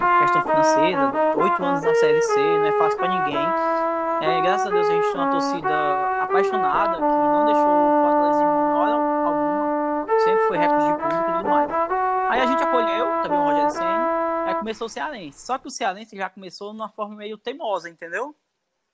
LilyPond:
\new Staff \with { instrumentName = "trombone" } { \time 4/4 \tempo 4 = 131 f'4 dis'4 cis'8 dis'8 f'8 cis'8 | ais'4 gis'4. fis'8. e'8.~ | e'4~ e'16 fis'4 gis'4 cis'8.~ | cis'16 fis'4. g'8 fis'8 e'8 d'8.~ |
d'1~ | d'2 a'4 d'4 | e'4 d'8 e'8 fis'4 e'4~ | e'4 d'4 e'2 | }